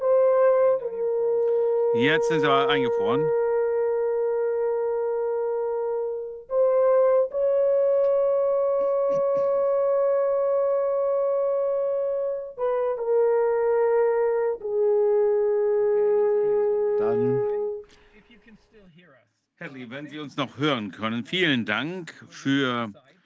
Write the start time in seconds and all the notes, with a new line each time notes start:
0.00 C5
0.81 A#4
6.49 C5
7.30 C#5
12.57 B4
12.97 A#4
14.60 G#4